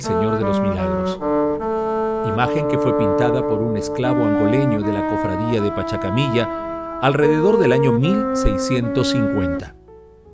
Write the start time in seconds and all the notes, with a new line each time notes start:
0.03 A3
0.40 G3
0.76 F#3
1.19 D3
1.59 A3
2.40 D3
4.01 D4
4.80 D#4
5.57 E4
7.20 A#3
8.00 C4
8.80 C#4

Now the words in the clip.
Señor de los Milagros, imagen que fue pintada por un esclavo angoleño de la cofradía de Pachacamilla alrededor del año 1650.